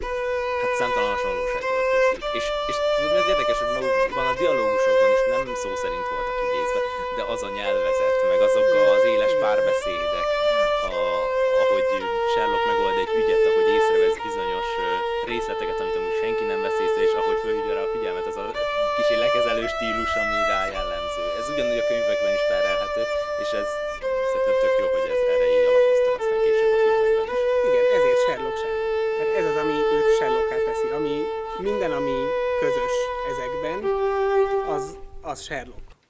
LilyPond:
\new Staff \with { instrumentName = "violin" } { \time 4/4 \tempo 4 = 55 b'4. c''8 d''4. c''16 b'16 | c''4 b'2 c''4~ | c''4 d''4 c''4 ais'4 | a'4 ais'4 a'2~ |
a'4 d''4 e''4 d''4~ | d''2 c''4 b'4 | a'4 b'4 a'2~ | a'4 b'2 g'4 | }